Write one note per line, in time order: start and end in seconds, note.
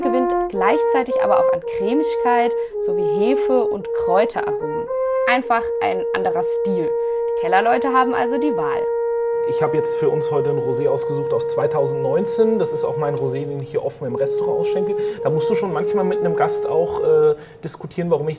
0.00 0.53 F4
0.53 1.07 A#4
1.07 1.61 C5
1.62 2.70 A#4
2.70 3.78 G#4
3.79 4.33 A#4
4.34 4.60 G#4
4.60 4.86 A#4
4.86 5.41 C5
5.42 14.06 A#4
14.08 15.16 G#4
15.16 15.68 A#4
15.68 17.30 G#4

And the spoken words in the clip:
gewinnt gleichzeitig aber auch an Cremigkeit sowie Hefe- und Kräuteraromen. Einfach ein anderer Stil. Die Kellerleute haben also die Wahl. Ich habe jetzt für uns heute ein Rosé ausgesucht aus 2019. Das ist auch mein Rosé, den ich hier offen im Restaurant ausschenke. Da musst du schon manchmal mit einem Gast auch äh, diskutieren, warum ich